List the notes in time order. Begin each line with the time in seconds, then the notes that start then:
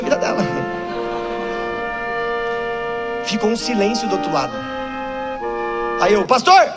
0.00 F3 F4 A4 F5
0.88 A#3 D5
1.81 A#4
3.59 D#4 D#5 G5
4.04 D4
4.47 C4 C5 G#5
5.39 A#3 F4 D5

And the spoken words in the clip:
a vida dela. Ficou um silêncio do outro lado. Aí eu, pastor,